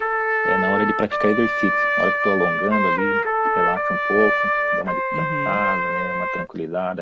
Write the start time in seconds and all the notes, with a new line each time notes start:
0.00 A4
1.10 D5
2.71 C5
2.97 A#4
3.25 A4
3.75 D5
4.86 C5